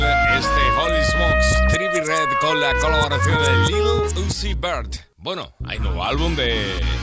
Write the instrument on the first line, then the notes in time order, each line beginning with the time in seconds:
trumpet
0.00 F5
0.42 C#5
0.82 D#5
2.08 C#5
2.48 B4
2.86 A#4
3.11 B4
3.18 C#5
3.32 A#4
3.71 G#4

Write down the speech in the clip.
este Holy Smokes Trippy Red con la colaboración de Little Uzi Bird. Bueno, hay nuevo álbum de.